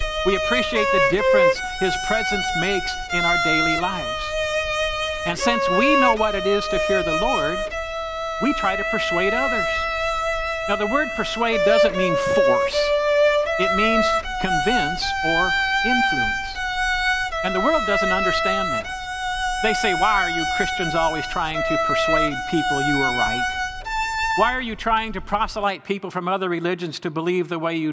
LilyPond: \new Staff \with { instrumentName = "violin" } { \time 4/4 \tempo 4 = 78 dis''4 cis''8 c''8 fis''2 | f''4 dis''2 cis''4 | dis''2 e''2~ | e''2. d''8 cis''8~ |
cis''8 d''4 e''4 fis''4 g''8~ | g''4. fis''4 e''4.~ | e''8 fis''2.~ fis''8 | e''4 fis''2 a''4 | }